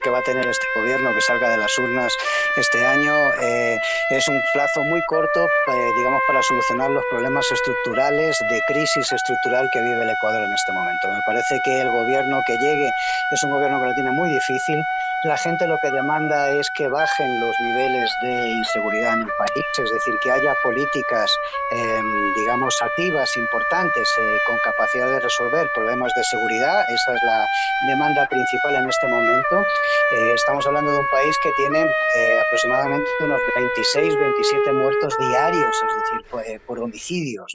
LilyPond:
\new Staff \with { instrumentName = "trumpet" } { \time 4/4 \tempo 4 = 53 c''2 d''4 e''4~ | e''8 d''8 c''4 b'4 e''4 | fis''1~ | fis''2. g''4 |
fis''8 e''8 d''2 cis''4 | d''2. fis''4 | g''4 fis''8 e''8 d''4 cis''4 | dis''4 b'4 gis'4 a'4 | }